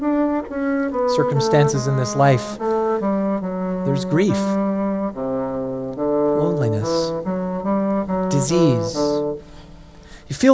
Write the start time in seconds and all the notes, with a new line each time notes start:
0.00 D4
0.49 C#4
0.91 B3
1.33 A3
1.72 G#3
2.58 A3
2.99 G3
3.40 F#3
4.27 G3
5.14 C3
5.95 D3
6.80 E3
7.24 F#3
7.62 G3
8.07 F#3
8.47 E3
8.92 D3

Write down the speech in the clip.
Circumstances in this life, there's grief, loneliness, disease. You feel